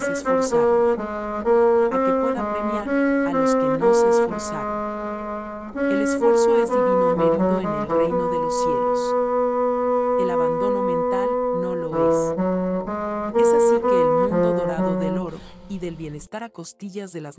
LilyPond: \new Staff \with { instrumentName = "bassoon" } { \time 4/4 \tempo 4 = 126 cis'8 c'8 ais4 gis4 ais4 | c'4 gis4 cis'4 c'4 | ais4 gis2. | cis'4 ais4 b4 e8 fis8 |
gis8 e8 b2.~ | b1~ | b4 e4 fis4 gis4 | ais4 b4 f4 fis4 | }